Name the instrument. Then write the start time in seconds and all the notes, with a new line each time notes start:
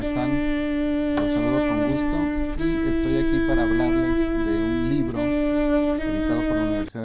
viola
0.00 D4
2.58 E4
5.14 D4
5.98 D#4